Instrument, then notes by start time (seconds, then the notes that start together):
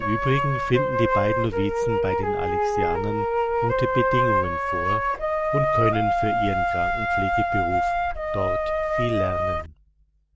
flute
0.00 C#5
0.73 C5
1.52 A#4
2.22 G#4
2.95 A#4
3.69 C5
4.42 C#5
5.19 D#5
5.92 F5
8.14 D#5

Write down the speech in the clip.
Übrigen finden die beiden Novizen bei den Alexianern gute Bedingungen vor und können für ihren Krankenpflegeberuf dort viel lernen